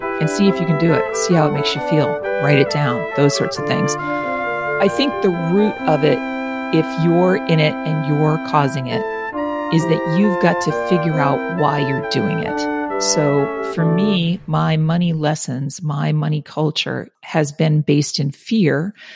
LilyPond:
<<
  \new Staff \with { instrumentName = "trumpet" } { \time 4/4 \tempo 4 = 135 b'4 e''2 fis''4~ | fis''4 g''4 e''2 | d''4 f''2 g''4~ | g''1~ |
g''1 | a''4 ais''2 a''4 | g''2 a''4 g''4 | fis''4 e''2 d''4 | }
  \new Staff \with { instrumentName = "horn" } { \time 4/4 g'2 c''8 b'8 a'4 | d''2. cis''4 | a'4 d''2. | c''1~ |
c''1~ | c''4 d''4 c''2 | d''4 c''8 ais'8 a'2~ | a'4 b'4 a'8 g'8 fis'4 | }
  \new Staff \with { instrumentName = "trombone" } { \time 4/4 e'2 a'8 g'8 fis'8 e'8 | d'4 b'4 a'8 e'8 a'8 g'8 | f'1 | e'8 d'8 e'2.~ |
e'1~ | e'4 f'4 g'4 f'4~ | f'4 e'2. | d'2 cis'4 a4 | }
  \new Staff \with { instrumentName = "tuba" } { \time 4/4 e'8 d'8 c'8 b8 a4 d'8 cis'8 | b8 a8 g4 a2 | d4 d'8 c'8 ais8 a8 ais8 g8 | c'8 ais8 c'2.~ |
c'1 | a4 d'4 e'4 f'4 | ais4 c'4 cis'2 | d'4 g4 a4 d4 | }
>>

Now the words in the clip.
and see if you can do it. See how it makes you feel. Write it down, those sorts of things. I think the root of it, if you're in it and you're causing it, is that you've got to figure out why you're doing it. So for me, my money lessons, my money culture has been based in fear